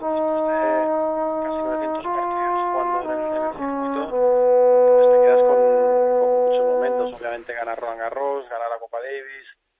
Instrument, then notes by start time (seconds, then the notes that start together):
trombone
0.00 D#4
2.03 F4
3.03 D#4
3.57 C#4
4.08 B3